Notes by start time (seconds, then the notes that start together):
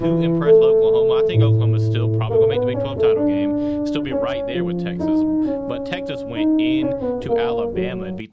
0.00 E3
0.44 A3
1.33 A2
2.29 A3
2.52 B3
2.73 C#4
2.96 A3
3.16 D4
4.10 C#4
4.53 F3
4.99 D#4
5.44 C#4
6.35 D#4
6.82 C#4
7.01 B3
7.28 A#3
7.75 F#3